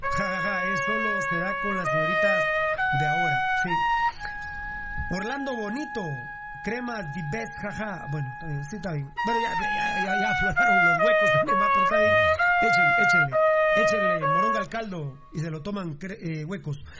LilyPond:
\new Staff \with { instrumentName = "trumpet" } { \time 4/4 \tempo 4 = 131 cis''1 | dis''2 fis''2 | ais''4 gis''2.~ | gis''1~ |
gis''1 | ais''4 gis''4 fis''4 f''4 | dis''4 cis''4 dis''4 f''4~ | f''4 dis''2 cis''4 | }